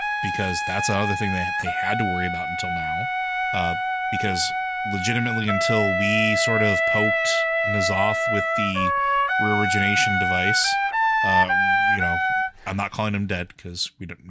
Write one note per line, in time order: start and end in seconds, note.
0.00 1.64 G#5
1.65 5.47 F#5
5.47 8.74 E5
8.74 9.28 C#5
9.28 10.64 F#5
10.64 10.91 G5
10.92 11.47 A5
11.47 11.98 G5
11.98 12.53 F#5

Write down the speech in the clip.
because that's another thing that they had to worry about until now. Uh, because legitimately, until we sort of poked N'Zoth with the reorigination device, uh, you know, I'm not calling him dead because we don't.